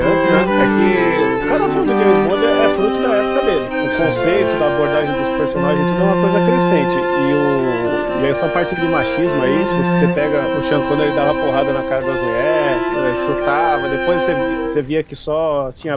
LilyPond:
<<
  \new Staff \with { instrumentName = "violin" } { \time 4/4 \tempo 4 = 130 c''4 b'8 a'2~ a'8 | g'4 d''4 dis''2 | g''4 f''8 g''2~ g''8 | a''1~ |
a''2 g''2 | a''2 g''2~ | g''2 a''2~ | a''4 g''2. | }
  \new Staff \with { instrumentName = "horn" } { \time 4/4 g'2. fis'4 | d'4 g'2. | c''2 d''4 c''4~ | c''1~ |
c''4 d''2 c''4~ | c''1~ | c''1 | d''2 c''4. ais'8 | }
  \new Staff \with { instrumentName = "clarinet" } { \time 4/4 e'4 d'4 e'4 d'8 c'8 | b4 d'4 c'2 | dis'4 f'2 e'4 | f'1~ |
f'2. e'4 | f'2 e'2~ | e'2 f'2~ | f'2. e'4 | }
  \new Staff \with { instrumentName = "cello" } { \time 4/4 e8 fis8 g4 c4 d4 | g4 b4 c'2~ | c'8 ais8 a4 ais4 c'4 | f2. f'4~ |
f'8 e'8 d'8 c'8 ais4 c'8 ais8 | a8 g8 f4 c'2~ | c'2 f'4 e'4 | d'8 c'8 ais4 c'2 | }
>>